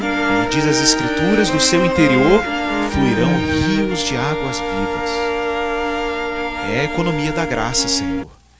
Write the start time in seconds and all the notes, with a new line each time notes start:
0.00 A#3 D4 A#4 F5
0.48 D#4 G5
1.01 D4
1.46 C4 C5
1.94 G#3 F5
2.43 A#3 D4 A#4
2.68 G#3
2.89 G3 D#4 G5
3.16 F3
3.40 D#3
3.89 A#3 D4 F5
7.75 C#4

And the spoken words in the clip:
como diz as Escrituras, do seu interior fluirão rios de águas vivas. É a economia da graça, Senhor.